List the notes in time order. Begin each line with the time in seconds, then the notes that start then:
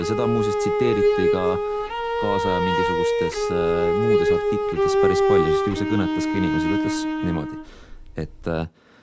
0.00 G#4
1.89 A#4
3.33 G#4
4.75 G4
5.74 D#4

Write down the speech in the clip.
Ja seda muuseas tsiteeriti ka kaasaja mingisugustes äh, muudes artiklites päris palju, sest ju see kõnetas ka inimesi, ta ütles niimoodi, et äh,